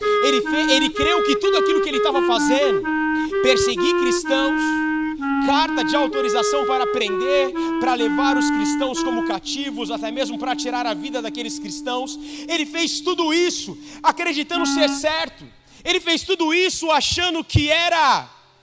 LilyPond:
\new Staff \with { instrumentName = "clarinet" } { \time 4/4 \tempo 4 = 128 gis'4 dis'4 gis'4 g'4 | gis'8 f'8 d'8 g'8 dis'4 g'4 | f'4 dis'2 cis'4 | dis'4 gis'2 fis'4 |
e'4 d'2 e'4 | d'1~ | d'1~ | d'2. cis'4 | }